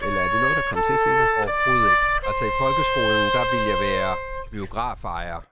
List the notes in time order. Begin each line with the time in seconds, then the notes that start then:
0.00 C#5
0.74 A4
1.46 D5
2.22 C5